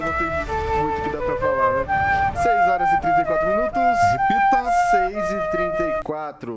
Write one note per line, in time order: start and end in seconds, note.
0.00 0.46 E5
0.47 1.16 A4
1.17 1.40 B4
1.40 1.86 C5
1.86 2.33 G5
2.35 2.78 F5
2.78 3.01 G5
3.02 3.24 F5
3.24 3.71 D#5
3.71 4.17 F5
4.17 4.63 G5
4.64 5.10 F5
5.12 6.02 D#5